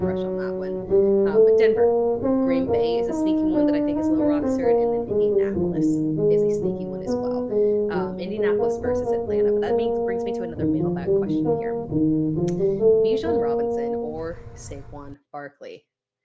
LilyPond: \new Staff \with { instrumentName = "tuba" } { \time 4/4 \tempo 4 = 136 fis2 g4 a4 | ais4 c'4 ais4 dis'4 | d'4 dis'8 d'8 c'8 ais4 gis8 | g8 f8 dis4 gis4 fis4 |
b4 gis4 fis4 gis8 ais8 | b8 ais8 gis4 ais2 | dis8 f8 g8 dis8 ais4 dis4 | f8 g8 a4 ais2 | }